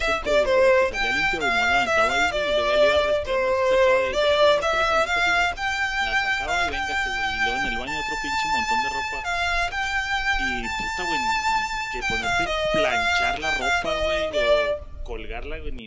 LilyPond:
\new Staff \with { instrumentName = "violin" } { \time 4/4 \tempo 4 = 130 e''8 d''8 c''4 g''4 f''4 | e''8 f''8 d''2 c''4~ | c''4 d''4 e''4 f''4 | g''2 f''8 g''4.~ |
g''4 a''2. | f''4 g''2 a''4~ | a''2 g''8 f''8 dis''4 | f''4 g''8 f''8 dis''4 d''4 | }